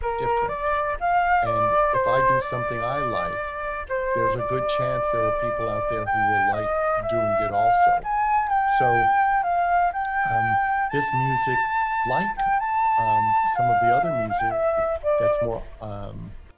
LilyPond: \new Staff \with { instrumentName = "flute" } { \time 4/4 \tempo 4 = 124 ais'4 d''4 f''4 d''4 | c''4 d''2. | c''4 d''2.~ | d''8 g''4 dis''4 e''4 f''8~ |
f''8 gis''4 g''2 f''8~ | f''8 g''2 a''4.~ | a''4. g''8 a''2 | f''4 e''8 f''16 g''16 e''4 d''4 | }